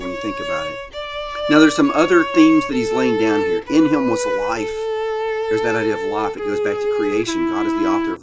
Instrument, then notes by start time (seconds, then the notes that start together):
violin
0.00 C#5
0.93 D5
1.83 C#5
2.71 A4
3.66 B4
4.55 A4
6.37 G#4
7.26 E4